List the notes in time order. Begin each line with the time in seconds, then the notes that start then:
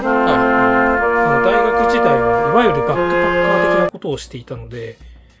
0.00 A3 C4 F4 C5
0.96 A#3 D5
2.92 F3 F4 G#4 C5
3.42 D5